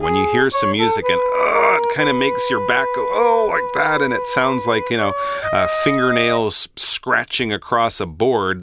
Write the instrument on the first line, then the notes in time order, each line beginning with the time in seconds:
saxophone
0.00 G#4
0.51 C#5
0.77 A4
1.00 B4
1.50 A#4
1.97 B4
4.96 C#5
5.41 D#5